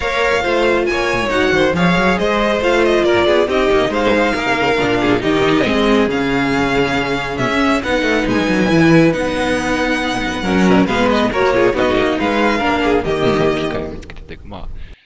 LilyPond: <<
  \new Staff \with { instrumentName = "violin" } { \time 4/4 \tempo 4 = 138 f''2 gis''4 fis''4 | f''4 dis''4 f''8 dis''8 d''4 | dis''4 f''2. | dis''2 f''2~ |
f''4 e''4 fis''4 gis''4~ | gis''4 fis''2.~ | fis''4 f''8 dis''8 cis''4 dis''4 | f''2 dis''2 | }
  \new Staff \with { instrumentName = "violin" } { \time 4/4 cis''4 c''4 cis''4. c''8 | cis''4 c''2 ais'8 gis'8 | g'4 c''4 ais'4. gis'8 | g'4 gis'2.~ |
gis'2 b'2~ | b'1 | ais'4 b'4 ais'8 gis'8 fis'4 | b'4 ais'8 gis'8 g'2 | }
  \new Staff \with { instrumentName = "viola" } { \time 4/4 ais'4 f'2 fis'4 | gis'2 f'2 | dis'2. d'4 | dis'4 c'4 cis'2~ |
cis'2 dis'2 | e'4 dis'2. | cis'4 b4 fis'8 f'8 dis'4~ | dis'4 d'4 ais2 | }
  \new Staff \with { instrumentName = "cello" } { \time 4/4 ais4 a4 ais4 dis'8 dis8 | f8 fis8 gis4 a4 ais8 b8 | c'8 ais8 gis4 ais4 ais,4 | dis4 gis4 cis2~ |
cis4 cis'4 b8 a8 gis8 fis8 | e4 b2. | fis4 gis4 ais4 b8 ais8 | gis4 ais4 dis2 | }
>>